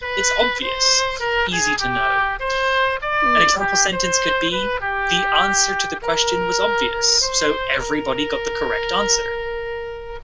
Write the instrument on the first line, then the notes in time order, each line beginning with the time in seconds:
oboe
0.01 B4
0.61 C5
1.19 A#4
1.51 G#4
1.79 G4
2.39 C5
3.01 D5
3.59 G4
3.92 C5
4.51 B4
4.80 G4
6.02 A#4
7.21 C5
7.79 A#4